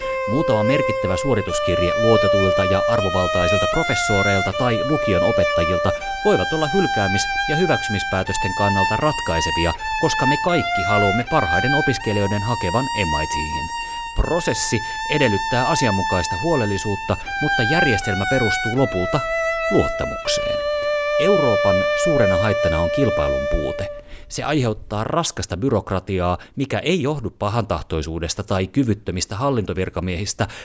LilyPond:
\new Staff \with { instrumentName = "violin" } { \time 4/4 \tempo 4 = 80 c''2 d''2 | dis''4 f''4 d''2 | g''2. a''4 | ais''4 a''4 f''4 g''4 |
ais''2. a''4~ | a''2. g''4 | fis''4 e''2 d''4~ | d''1 | }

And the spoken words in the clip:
Muutama merkittävä suorituskirje luotetuilta ja arvovaltaisilta professoreilta tai lukion opettajilta voivat olla hylkäämis- ja hyväksymispäätösten kannalta ratkaisevia, koska me kaikki haluamme parhaiden opiskelijoiden hakevan MITihin. Prosessi edellyttää asianmukaista huolellisuutta, mutta järjestelmä perustuu lopulta luottamukseen. Euroopan suurena haittana on kilpailun puute. Se aiheuttaa raskasta byrokratiaa, mikä ei johdu pahantahtoisuudesta tai kyvyttömistä hallintovirkamiehistä,